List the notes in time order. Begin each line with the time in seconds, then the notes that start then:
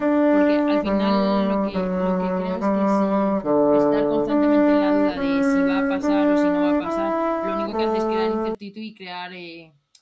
0.00 D4
0.84 G3
1.73 F#3
2.59 G3
3.43 D3
4.27 D4
5.14 C#4
6.00 D4
6.83 E4
7.72 A3